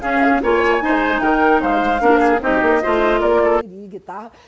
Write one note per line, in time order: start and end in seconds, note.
0.00 0.40 C#4
0.00 0.42 C#4
0.00 0.42 G#4
0.00 0.41 F5
0.42 0.80 A#3
0.42 0.81 F4
0.42 0.83 C#5
0.42 1.20 G#5
0.80 1.20 D#4
0.80 1.99 D#4
0.80 1.21 C5
1.20 1.62 D#3
1.20 1.61 A#4
1.20 1.60 G5
1.61 2.01 G#3
1.61 2.01 C5
1.61 2.41 F5
1.99 2.41 A#3
1.99 2.39 D4
1.99 2.19 A#4
2.19 2.39 G#4
2.41 2.61 C4
2.41 2.81 D#4
2.41 2.82 G4
2.41 3.20 D#5
2.61 2.81 A#3
2.82 3.20 A3
2.82 3.61 F4
2.82 3.20 C5
3.20 3.60 A#3
3.20 3.40 A#4
3.20 3.60 D5
3.43 3.61 A4